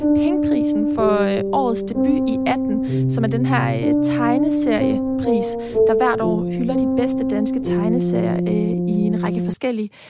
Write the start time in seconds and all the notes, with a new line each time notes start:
0.00 D4
0.97 G3
1.94 C4
2.87 C3
3.81 D4
4.78 C4
5.24 A#3
5.73 A3
6.22 F3
6.68 C4
7.65 F3